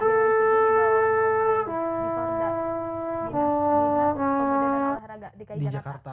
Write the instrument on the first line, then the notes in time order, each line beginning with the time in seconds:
trombone
0.00 A4
1.66 E4
3.32 D4
4.15 C#4